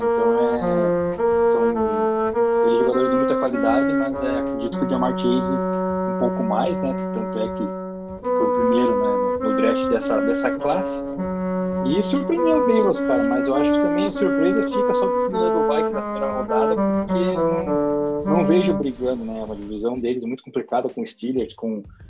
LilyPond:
\new Staff \with { instrumentName = "bassoon" } { \time 4/4 \tempo 4 = 102 ais4 f4 ais4 a4 | ais4 c'4 cis'4 cis4 | fis1~ | fis2 b2 |
c'4 cis'4 cis4 fis4~ | fis4 b4 cis'4 d'4 | cis'4 b4 a4 gis4 | a8 g8 fis8 e8 d4 g4 | }